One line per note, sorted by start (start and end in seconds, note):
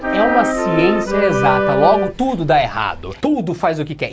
0.00 1.04 C4
0.00 0.53 D#4
0.00 0.54 G4
0.00 1.07 D#5
0.54 1.07 F4
0.54 1.05 A4
1.04 2.09 G3
1.04 2.12 G4
1.04 2.11 B4
1.04 2.14 D5